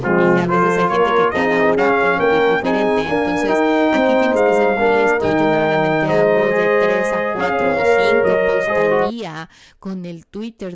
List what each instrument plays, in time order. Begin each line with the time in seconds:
0.00 tuba F3, trombone G#3, horn C4, trumpet F4
0.47 trombone F4, horn A4, trumpet C5
0.89 tuba A#3, horn A#4, trumpet C#5
1.30 tuba C4, trombone D#4, horn G#4, trumpet D#5
1.74 tuba C#4, trombone C#4, trumpet F5
2.17 tuba A#3, horn A#4, trumpet G5
2.62 tuba C4, trombone D#4, horn G#4, trumpet G#5
3.07 trombone A#3, tuba D4, horn A#4
3.46 trombone D#4, tuba D#4, trumpet G5
3.92 tuba C4, horn C5
4.33 tuba G#3, trumpet F5
4.78 tuba A#3, trombone D4, horn A#4
5.19 tuba D#3, trombone D#4, trumpet G5
6.05 tuba G#3, horn C5, trumpet D#5
6.49 trombone G#4
7.37 tuba C#4, horn C#5, trumpet F5
7.60 tuba C4
7.77 tuba A#3, trombone A#4
8.01 tuba G#3
8.23 tuba F#3, trumpet D#5
8.66 tuba G#3, trombone G#4, horn C5
8.90 trombone F#4